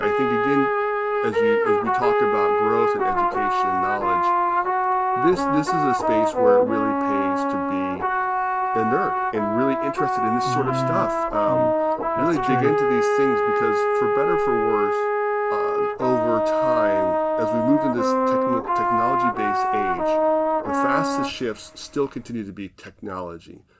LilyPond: \new Staff \with { instrumentName = "trombone" } { \time 4/4 \tempo 4 = 90 gis'2 ais'8 gis'16 fis'16 gis'4~ | gis'8 fis'16 f'16 fis'4 f'4 fis'4 | cis'8 fis'8 dis'8 b8 cis'2 | fis'2 e'4 fis'4 |
e'4 dis'4 e'8 fis'8 gis'4~ | gis'1 | dis'2. c'4 | f'4 fis'4 dis'4 cis'4 | }